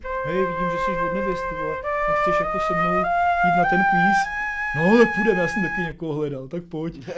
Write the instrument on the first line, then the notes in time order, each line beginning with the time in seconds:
flute
0.03 C5
1.83 D5
2.42 D#5
3.03 F5
3.63 G5
4.23 G#5